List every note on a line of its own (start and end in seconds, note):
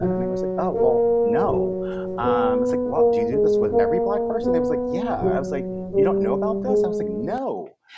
0.00 0.74 F#3
0.74 1.48 A#3
1.48 2.23 F#3
2.23 2.95 B3
2.95 3.31 A#3
3.31 3.68 G#3
3.72 4.43 A#3
4.43 5.17 B3
5.21 5.93 F#3
5.93 6.66 G3
6.66 7.38 G#3